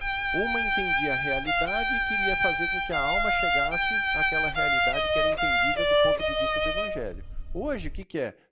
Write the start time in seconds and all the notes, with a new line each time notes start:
0.00 G5
1.46 F5
1.66 G5
2.92 F5
3.70 G5
4.55 F5
4.93 D#5
5.37 F5
5.76 D5
6.19 D#5